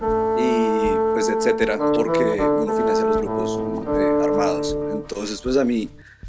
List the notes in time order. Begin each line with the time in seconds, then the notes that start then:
0.00 A3
1.77 D3
2.05 E3
2.36 D3
2.66 A3
3.23 A2
3.84 D3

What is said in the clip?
y pues etcétera, porque uno financia los grupos eh, armados. Entonces pues a mí